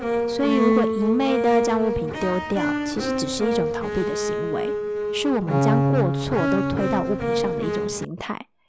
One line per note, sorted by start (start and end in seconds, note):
0.00 0.42 A#3
0.42 1.25 A3
1.25 2.09 A#3
2.14 2.55 D#4
2.55 2.97 D4
2.98 3.39 C4
3.39 3.81 A#3
3.81 5.49 G#3
5.49 6.33 C#3
6.34 6.76 C#4
6.78 7.19 C4
7.19 7.61 A#3
7.61 8.04 G#3